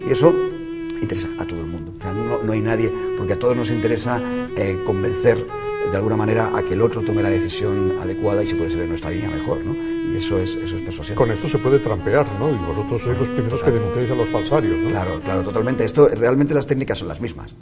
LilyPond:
\new Staff \with { instrumentName = "viola" } { \time 4/4 \tempo 4 = 120 fis'4 e'2. | gis'4 fis'2 dis'4 | b4 fis'2 gis'4 | fis'2 e'4 fis'4 |
e'2 dis'4 e'4~ | e'2 dis'2 | cis'2 b4 ais4 | dis'4 e'4 dis'8 cis'8 b4 | }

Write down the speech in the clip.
Y eso interesa a todo el mundo. no, hay nadie, porque a todos nos interesa eh, convencer de alguna manera a que el otro tome la decisión adecuada y si puede ser en nuestra línea mejor, ¿no? Y eso es, eso es persuasión. Con esto se puede trampear, ¿no? Y vosotros sois los primeros que denunciáis a los falsarios, ¿no? Claro, claro, totalmente. Esto, realmente las técnicas son las mismas.